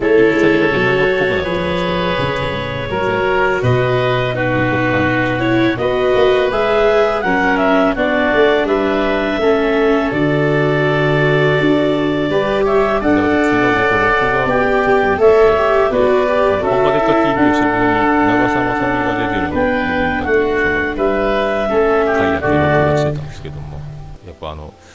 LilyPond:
<<
  \new Staff \with { instrumentName = "clarinet" } { \time 4/4 \tempo 4 = 83 cis''1~ | cis''4 dis''4 b'4. cis''8 | dis''4 e''4 fis''8 e''8 d''4 | e''2 d''2~ |
d''4. e''8 fis''2 | g''4 e''4 d''4 e''4 | fis''2. g''4 | fis''4 e''2 d''4 | }
  \new Staff \with { instrumentName = "oboe" } { \time 4/4 a'2 b'2 | ais'4 b'4 fis'2 | b'2 ais'4 fis'4 | b'4 a'2.~ |
a'4 b'8 cis''8 d''2~ | d''4 cis''4 b'4 a'4~ | a'2. b'4 | fis'4 b'4 a'8 g'8 fis'4 | }
  \new Staff \with { instrumentName = "viola" } { \time 4/4 e'4 fis'4 gis'2 | fis'2 dis'4. e'8 | fis'4 gis'4 cis'4 d'4~ | d'4 cis'4 fis'2~ |
fis'4 g'4 a'2 | g'4 a'8 g'8 fis'8 g'8 fis'8 e'8 | d'1~ | d'2 cis'4 a4 | }
  \new Staff \with { instrumentName = "tuba" } { \time 4/4 a8 gis8 fis4 f4 cis4 | fis4 b,2. | b8 ais8 gis4 fis4 b8 a8 | g4 a4 d2 |
d'4 g4 d'4 cis'4 | b4 a4 b4 cis'4 | d'2 cis'4 b4 | a4 g4 a4 d4 | }
>>